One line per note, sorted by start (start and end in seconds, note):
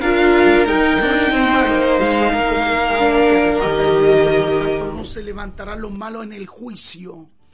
0.00 0.65 D4
0.00 0.67 F4
0.00 1.32 A#4
0.00 0.66 F5
0.65 0.98 D#4
0.65 2.98 D#4
0.65 1.99 G5
1.01 1.31 D4
1.31 1.64 C4
1.31 2.31 C5
1.67 2.00 A#3
1.99 2.33 G#3
1.99 3.60 F5
2.31 3.64 A#3
2.31 4.95 A#4
2.99 3.62 D4
3.60 4.96 D#3
3.60 4.94 G4
3.60 4.92 D#5